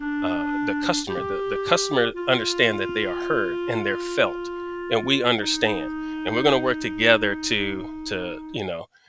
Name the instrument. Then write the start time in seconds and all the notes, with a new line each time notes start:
clarinet
0.00 D4
1.06 G4
2.13 F4
5.39 D#4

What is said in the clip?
Uh, the customer, the, the customer understand that they are heard and they're felt, and we understand, and we're going to work together to to you know